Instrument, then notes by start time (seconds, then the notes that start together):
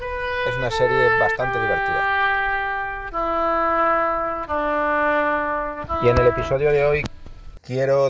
oboe
0.00 B4
0.69 A4
1.39 G4
3.11 E4
4.47 D4
5.87 E4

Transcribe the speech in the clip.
es una serie bastante divertida. Y en el episodio de hoy quiero